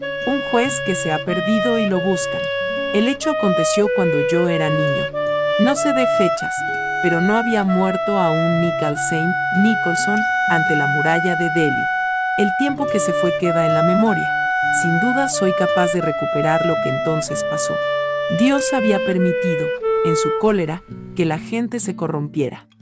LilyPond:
\new Staff \with { instrumentName = "clarinet" } { \time 4/4 \tempo 4 = 94 cis''2 dis''4 cis''4~ | cis''4 dis''4 b'4 cis''4 | d''4 e''4 fis''2 | e''2 fis''2~ |
fis''1 | d''4 e''4 fis''2 | d''4 e''2 d''4~ | d''4 c''4 b'4 a'4 | }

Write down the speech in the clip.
Un juez que se ha perdido y lo buscan. El hecho aconteció cuando yo era niño. No sé de fechas, pero no había muerto aún Nicol Saint Nicholson ante la muralla de Delhi. El tiempo que se fue queda en la memoria. Sin duda soy capaz de recuperar lo que entonces pasó. Dios había permitido, en su cólera, que la gente se corrompiera.